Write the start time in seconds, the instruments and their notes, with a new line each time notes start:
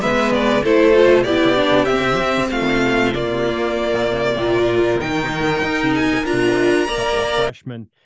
0.00 cello G#3, viola B3, violin B4 E5
0.32 violin D5
0.63 cello A3, viola E4, violin A4 C5
0.93 viola F4
1.23 cello B3, viola E4, violin G4 D5
1.56 viola D4
1.85 cello C4, viola C4, violin E5
2.50 cello A3, violin F4 F5
3.13 viola A#3, cello A#3, violin D5
4.37 cello A#2, viola F4, violin A#4
4.99 cello D#3, viola D#4, violin G5
5.62 cello D#4
5.95 violin G#5
6.25 cello D4, viola F4, violin A#5
6.87 cello A#3, viola A#4, violin D5